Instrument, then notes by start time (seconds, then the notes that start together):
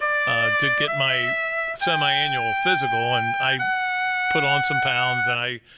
trumpet
0.00 D5
0.86 E5
1.80 G5
3.58 F#5